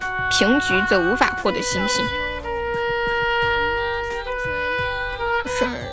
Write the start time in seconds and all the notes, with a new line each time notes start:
0.00 F#4
1.44 B4
2.43 A#4
4.25 B4
5.18 A#4
5.45 B4